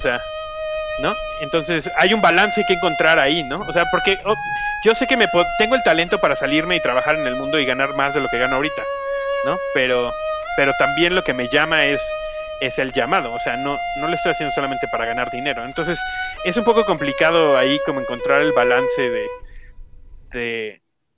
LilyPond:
\new Staff \with { instrumentName = "violin" } { \time 4/4 \tempo 4 = 99 dis''2. f''4~ | f''2 fis''4 gis''4 | f''2 dis''2~ | dis''4~ dis''16 f''4 cis''4.~ cis''16~ |
cis''16 dis''4 f''4 dis''4.~ dis''16~ | dis''4~ dis''16 f''2~ f''8.~ | f''2 fis''4 dis''4 | cis''2 b'2 | }